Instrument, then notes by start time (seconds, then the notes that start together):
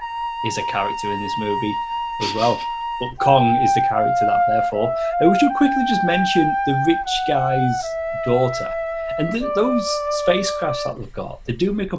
flute
0.00 A#5
3.17 G5
3.93 F5
4.72 E5
5.10 F5
5.49 G5
7.03 F#5
7.82 E5
9.39 D5